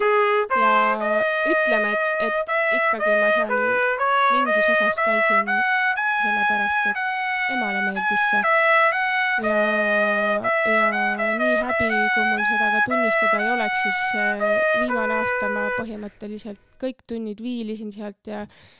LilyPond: \new Staff \with { instrumentName = "trumpet" } { \time 4/4 \tempo 4 = 121 gis'4 c''4 dis''2~ | dis''4 e''4 dis''4 b'4 | cis''4 dis''4 e''4 fis''4 | gis''2 fis''2 |
gis''4 e''4 fis''4 dis''4~ | dis''4 e''4 fis''8 e''8 dis''8 e''8 | fis''4 gis''4 e''4 fis''4~ | fis''4 dis''4 b'2 | }